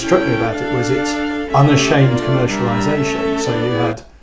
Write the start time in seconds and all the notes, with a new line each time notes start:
0.00 C#4 E4 A4 G5
0.47 D4 F5
1.47 A3 C#4 E5
1.74 G4
1.97 A#3 D4 F4 D5
2.20 A3
2.47 G3 A#4 E5
2.95 A3 C#4 A4
3.44 B3 D4 D5
3.69 E4 G#4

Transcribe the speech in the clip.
struck me about it was its unashamed commercialization. So you had,